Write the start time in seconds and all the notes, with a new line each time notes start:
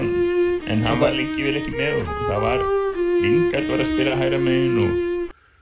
0.00 F4
0.61 D#4
1.72 A#4
2.06 G#4
2.34 G4
2.94 F4
3.53 D#4
4.10 F4